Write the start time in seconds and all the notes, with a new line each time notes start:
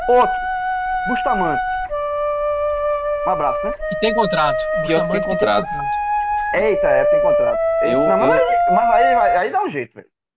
0.00 F#5
1.88 D5
3.78 D#5
5.63 G#5
6.59 D5
7.51 E5
8.45 F5